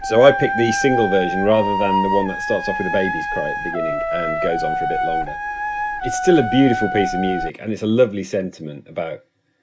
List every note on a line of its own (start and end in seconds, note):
0.00 1.50 G5
1.50 2.25 A#5
2.25 3.73 G#5
3.73 4.48 E5
4.48 5.23 F#5
5.25 5.99 G#5
5.99 7.49 F#5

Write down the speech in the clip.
So I picked the single version rather than the one that starts off with a baby's cry at the beginning and goes on for a bit longer. It's still a beautiful piece of music and it's a lovely sentiment about.